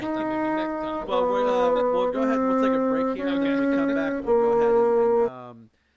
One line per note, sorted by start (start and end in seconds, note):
0.00 1.05 D#4
1.08 2.12 B3
2.12 3.17 C4
3.17 4.22 C#4
4.25 5.28 A#3